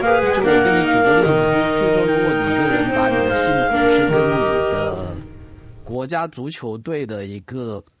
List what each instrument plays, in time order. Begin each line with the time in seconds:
0.00 double bass A#3, viola G#4, clarinet B4 F5
0.21 double bass G#3, clarinet F#5
0.31 clarinet G#5
0.42 double bass A#3, viola D4, clarinet A#4 F#5
0.65 viola D#4
0.85 clarinet F5
1.04 viola D4
1.22 double bass D#3, viola D#4, clarinet D#5
2.06 clarinet G5
2.47 double bass D#4
2.70 double bass D4
2.87 double bass C4, clarinet C5
3.08 double bass A#3
3.28 double bass G#3, clarinet F5
3.69 double bass A#3, viola D4, clarinet A#4
4.09 double bass D#3, viola G4, clarinet D#5